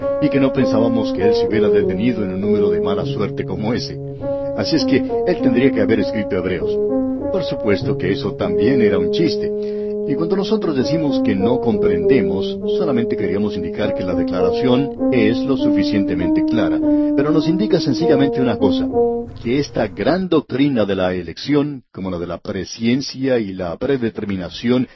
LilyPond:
\new Staff \with { instrumentName = "tuba" } { \time 4/4 \tempo 4 = 100 cis'4 c'4 ais8 gis8 fis4 | gis4 cis2 cis'4 | c'8 ais8 c'4 cis'4 gis8 c'8 | cis'4 cis4 gis2~ |
gis2 cis'8 c'8 ais8 gis8 | g4 gis2 cis'8 c'8 | ais4 c'4 d'4 dis'4 | d'4 dis'4 ais4 c'8 ais8 | }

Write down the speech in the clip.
y que no pensábamos que él se hubiera detenido en un número de mala suerte como ese. Así es que él tendría que haber escrito Hebreos. Por supuesto que eso también era un chiste. Y cuando nosotros decimos que no comprendemos, solamente queríamos indicar que la declaración es lo suficientemente clara, pero nos indica sencillamente una cosa, que esta gran doctrina de la elección, como la de la presciencia y la predeterminación